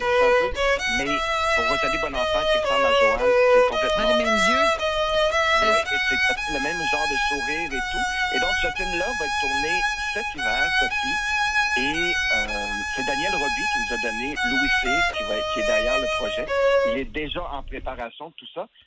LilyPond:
\new Staff \with { instrumentName = "violin" } { \time 4/4 \tempo 4 = 113 b'4 cis''8 fis''8 e''2 | dis''4 cis''4 b'4 dis''4 | e''4 dis''4 e''4 fis''4 | gis''2~ gis''8 fis''4.~ |
fis''8 gis''2. fis''8~ | fis''8 gis''2 fis''4 gis''8~ | gis''2. fis''4 | f''8 dis''2~ dis''8 cis''4 | }